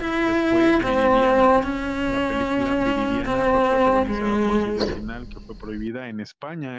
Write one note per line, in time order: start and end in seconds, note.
0.00 0.81 E4
0.83 1.63 C4
1.63 3.25 C#4
3.25 4.06 C4
4.06 4.87 G#3